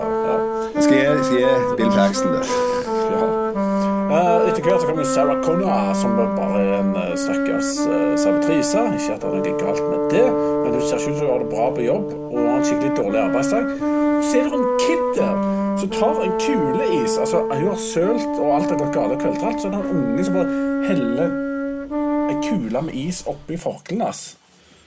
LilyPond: \new Staff \with { instrumentName = "bassoon" } { \time 4/4 \tempo 4 = 85 a4 d'8 c'8 b8 g8 c'8 b8 | a4 g4 a8 b8 c'4 | g2 cis'4 d'4~ | d'4 d2.~ |
d4. d'4 cis'4 d'8~ | d'8 b4 g4 a4.~ | a4. d'2~ d'8 | cis'2. d'4 | }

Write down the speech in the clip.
ja. Jeg skal gi, gi Bill Paxton det. Ja. Eh, etter hvert så kommer Sarah Connor, som bare er en uh, stakkars uh, servitrise. Ikke at det er noe galt med det, men hun ser ikke ut til å gjøre det bra på jobb og har en skikkelig dårlig arbeidsdag. Og så er det en kid der som tar en kuleis. Altså, hun har sølt, og alt har gått galt og kvelter alt. Så er det en unge som bare heller ei kule med is oppi forkleet hans.